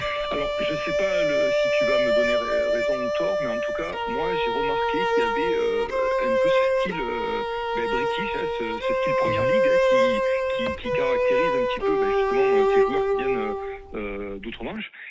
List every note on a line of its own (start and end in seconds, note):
0.00 3.92 D5
3.92 5.88 A#4
5.90 6.88 C5
6.90 8.80 A#4
8.80 10.77 C5
10.84 11.79 B4
11.79 13.76 G4